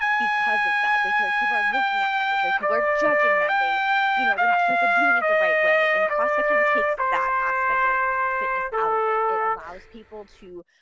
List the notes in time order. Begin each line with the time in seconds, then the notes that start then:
0.00 G#5
1.72 G5
2.62 D5
3.48 G5
4.37 F5
5.21 D#5
6.09 D5
6.98 C5
8.72 A4